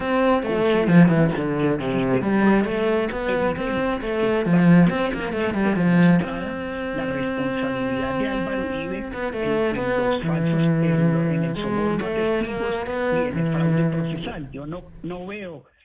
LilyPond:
\new Staff \with { instrumentName = "cello" } { \time 4/4 \tempo 4 = 135 c'4 a4 f8 e8 d4 | c4 g4 a4 b4 | c'4 a4 f4 c'8 ais8 | a8 g8 f4 c'2~ |
c'1~ | c'8 b8 a4 b4 e4~ | e2 gis4 a4 | ais4 b4 e2 | }